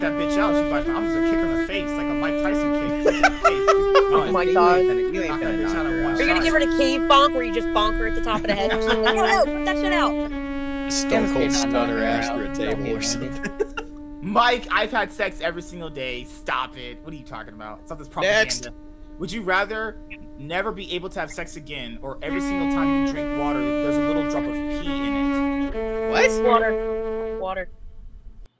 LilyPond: \new Staff \with { instrumentName = "viola" } { \time 4/4 \tempo 4 = 70 d'4 e'4 d'2 | g'4 fis'4 e'2~ | e'2 a4 d'4 | cis'1 |
d'1~ | d'1~ | d'2 cis'4 d'4~ | d'4 cis'4 a2 | }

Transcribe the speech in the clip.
that bitch out. She bites my. I'm just gonna kick her in the face like a Mike Tyson kick. Kick her in the face. Oh done. my You ain't God. finna- You ain't Knock that finna bitch knock out in her one out. You're gonna give her the cave bonk where you just bonk her at the top of the head. She's like, yo, yo, put that shit out. Stone cold stun her her ass out. through a table or something. Mike, I've had sex every single day. Stop it. What are you talking about? Something's propaganda. Next. Would you rather never be able to have sex again, or every single time you drink water, there's a little drop of pee in it? What? Water. Water.